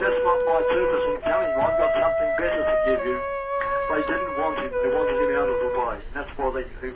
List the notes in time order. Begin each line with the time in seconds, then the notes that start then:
0.00 B4
1.22 E5
2.40 D#5
2.97 C#5
4.71 B4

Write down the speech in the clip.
that's not my purpose in coming, I've got something better to give you, they didn't want him. They wanted him out of the way. And that's why they, they